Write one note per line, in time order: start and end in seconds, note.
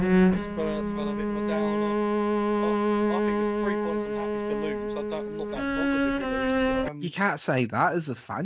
0.00 0.33 F#3
0.35 5.56 G#3
5.56 6.21 C#4
6.21 6.86 C4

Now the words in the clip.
Spurs have had a bit of a downer. I, I think it's a three points. I'm happy to lose. I don't. I'm not that bothered if we lose. Um, You can't say that as a fan.